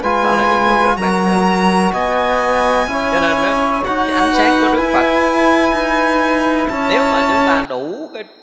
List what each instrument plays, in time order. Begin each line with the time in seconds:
0.00 cello G#3, trombone F4, saxophone B4, violin G#5
0.96 cello F#3, trombone F#4, saxophone A#4, violin A#5
1.92 cello B3, saxophone D#5, violin G#5
2.87 cello C#4, trombone E4, saxophone C#5
3.84 cello D#4, trombone F#4, violin F#5
4.31 saxophone B4
4.76 cello E4, trombone E4, violin G#5
5.71 cello D#4
6.68 cello C#4, saxophone C#5, violin A5